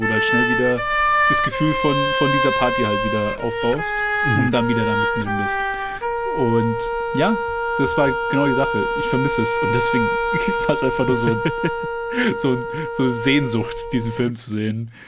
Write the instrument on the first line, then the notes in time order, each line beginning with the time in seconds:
oboe
0.00 A4
0.76 D5
1.51 C5
3.38 A#4
3.76 G#4
4.52 A#4
5.25 G4
6.00 A#4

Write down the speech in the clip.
wo du halt schnell wieder das Gefühl von, von dieser Party halt wieder aufbaust und dann wieder da mittendrin bist. Und ja, das war genau die Sache. Ich vermisse es und deswegen war es einfach nur so, ein, so, ein, so eine Sehnsucht, diesen Film zu sehen.